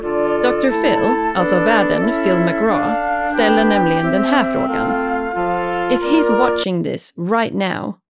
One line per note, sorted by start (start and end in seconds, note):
0.00 0.68 D3
0.00 0.67 F4
0.00 3.31 A4
0.00 0.68 D5
0.67 1.34 A3
0.67 1.33 E4
0.67 1.35 A5
1.35 1.99 B3
1.35 1.99 D4
1.35 2.00 D5
1.99 2.65 C#4
1.99 2.66 E4
1.99 2.67 E5
2.67 4.01 D4
2.67 3.35 D4
2.67 3.34 F5
3.31 4.01 B3
3.31 4.65 G4
3.31 4.01 G5
4.01 4.67 C4
4.01 5.32 C4
4.01 4.67 E5
4.67 5.33 A3
4.67 5.34 F4
4.67 6.00 F5
5.32 6.01 F3
5.32 6.64 F4
5.32 6.00 A4
6.00 6.64 A#3
6.00 6.64 A#4
6.00 6.64 D5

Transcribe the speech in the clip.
Dr. Phil, alltså värden Phil McGraw, ställer nämligen den här frågan. If he's watching this right now,